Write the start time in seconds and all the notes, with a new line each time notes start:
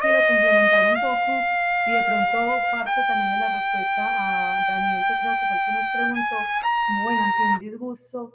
0.00 D#5
0.95 F5
2.86 G5
6.15 G#5
6.62 A#5